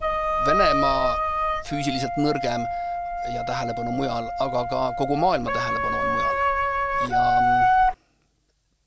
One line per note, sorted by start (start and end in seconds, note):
0.00 1.63 D#5
1.63 5.45 F5
5.45 7.08 C#5
7.09 7.90 F#5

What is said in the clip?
Venemaa füüsiliselt nõrgem ja tähelepanu mujal, aga ka kogu maailma tähelepanu on mujal. ja mm,